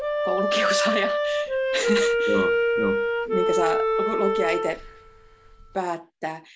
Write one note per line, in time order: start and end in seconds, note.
0.00 1.46 D5
1.47 1.82 C5
1.82 3.27 A#4
3.27 4.74 A4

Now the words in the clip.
koulukiusaaja. Joo, joo. Minkä saa lukija itse päättää.